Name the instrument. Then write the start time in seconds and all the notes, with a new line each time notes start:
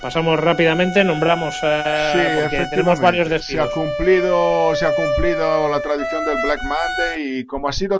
violin
0.00 F#5
3.61 D5
5.98 E5
6.56 F#5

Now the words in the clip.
Pasamos rápidamente, nombramos eh, porque tenemos varios despidos. Se ha cumplido, se ha cumplido la tradición del Black Monday y como ha sido